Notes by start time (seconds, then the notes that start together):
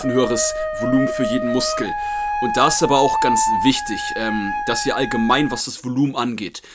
0.00 D#5
1.83 G#5
2.78 A5
3.73 G#5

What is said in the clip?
ein höheres Volumen für jeden Muskel. Und da ist aber auch ganz wichtig, ähm, dass ihr allgemein, was das Volumen angeht.